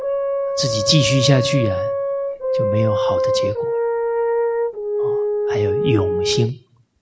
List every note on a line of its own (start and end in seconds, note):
0.00 2.35 C#5
2.40 3.55 C5
3.55 4.72 A#4
4.73 6.49 G#4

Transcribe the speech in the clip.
自己继续下去啊，就没有好的结果了。啊，还有勇心，